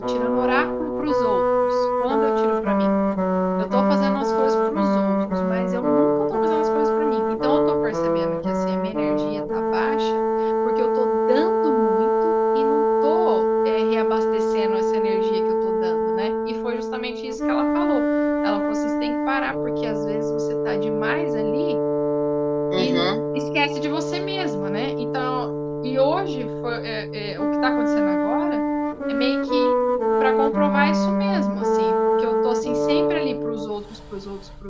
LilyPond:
\new Staff \with { instrumentName = "bassoon" } { \time 4/4 \tempo 4 = 57 b,4 b4 a8 g8 fis8 g8 | a8 g8 fis8 d8 a4 d8 e8 | fis8 d8 a2.~ | a1~ |
a8 d'2 d4.~ | d1~ | d2 d'4. cis'8 | b8 a8 g4 a4 d4 | }